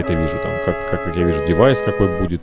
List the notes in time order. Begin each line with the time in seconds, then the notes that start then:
0.00 C#4 G#4 C#5 E5
1.13 G#3 B4 D#5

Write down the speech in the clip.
это вижу, там, как, как, как я вижу девайс какой будет,